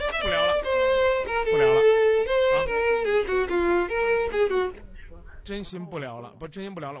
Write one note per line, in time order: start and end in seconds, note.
0.00 0.10 D5
0.12 0.21 E5
0.21 0.62 D5
0.64 1.25 C5
1.26 1.45 A#4
1.45 2.26 A4
2.26 2.66 C5
2.66 3.04 A#4
3.04 3.25 G#4
3.27 3.48 F#4
3.49 3.88 F4
3.88 4.29 A#4
4.32 4.50 G#4
4.50 4.70 F#4